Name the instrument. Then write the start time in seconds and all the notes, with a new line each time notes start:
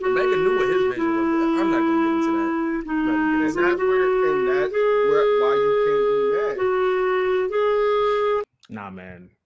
clarinet
0.00 F#4
0.95 E4
2.84 D#4
3.53 F4
3.77 F#4
4.70 G#4
6.55 F#4
7.49 G#4